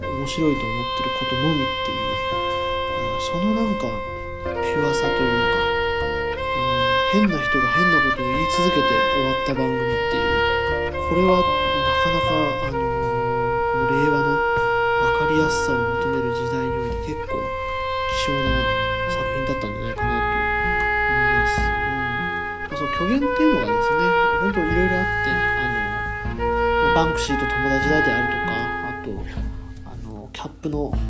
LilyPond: \new Staff \with { instrumentName = "oboe" } { \time 4/4 \tempo 4 = 66 c''1~ | c''4 ais'2 c''4 | d''4 c''4. ais'4. | c''2 ais'2~ |
ais'2. c''4~ | c''2 gis'2~ | gis'4 cis''8 b'8 ais'4 gis'4~ | gis'4 ais'4 gis'2 | }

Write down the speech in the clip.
面白いと思ってることのみっていうそのなんかピュアさというか、うん、変な人が変なことを言い続けて終わった番組っていうこれはなかなか、あのー、この令和の分かりやすさを求める時代において結構希少な作品だったんじゃないかなと思います。うんまあ、その虚言っていうのがですね本当いろいろあってあのまバンクシーと友達だであるとかあとあのキャップの